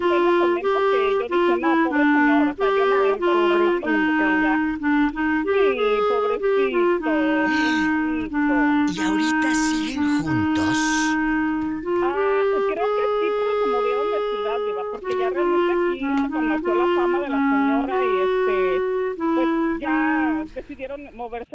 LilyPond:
\new Staff \with { instrumentName = "clarinet" } { \time 4/4 \tempo 4 = 94 f'4 g'4 f'8 e'8 d'4 | g'4 f'4 dis'4. d'8 | dis'8 g'8 gis'4 g'8 f'8 dis'4~ | dis'4 d'4 dis'4. d'8 |
dis'2~ dis'8 f'8 g'4 | gis'2.~ gis'8 fis'8 | f'4 cis'8 dis'8 f'4 cis'4 | fis'2 e'4 dis'4 | }